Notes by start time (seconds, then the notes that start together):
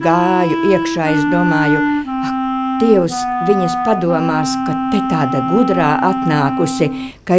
0.00 E4
1.02 D4
2.04 C4
3.07 B3
4.05 C4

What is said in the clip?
gāju iekšā, es domāju, Dievs viņas padomās, ka te tāda gudrā atnākusi, ka